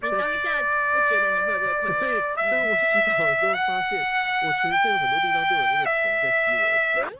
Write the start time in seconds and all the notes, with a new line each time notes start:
0.02 D5
2.36 E5
3.53 F#5
4.71 G5
5.85 E5